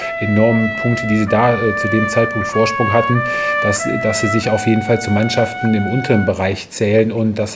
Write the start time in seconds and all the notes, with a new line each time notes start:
0.00 E5
1.27 D5
2.52 C#5
3.14 D5
3.78 E5
4.42 F#5